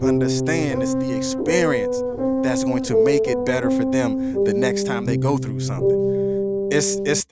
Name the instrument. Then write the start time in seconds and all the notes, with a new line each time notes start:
tuba
0.00 C3
0.70 C4
1.45 B3
2.18 C4
2.90 A3
3.25 B3
3.61 C4
4.34 G3
5.05 C3
5.79 G3